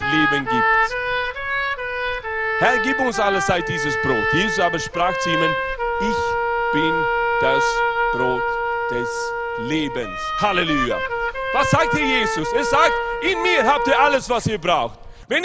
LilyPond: \new Staff \with { instrumentName = "oboe" } { \time 4/4 \tempo 4 = 135 gis'4 a'4 b'4 cis''4 | b'4 a'2 g'4 | a'2. c''4~ | c''4 ais'2.~ |
ais'1~ | ais'2~ ais'8 dis''4. | d''8 c''8 ais'8 c''4 ais'8 a'4 | ais'2 a'4 ais'4 | }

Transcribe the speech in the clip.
Leben gibt. Herr, gib uns alle Zeit dieses Brot. Jesus aber sprach zu ihnen, ich bin das Brot des Lebens. Halleluja. Was sagt hier Jesus? Er sagt, in mir habt ihr alles, was ihr braucht. Wenn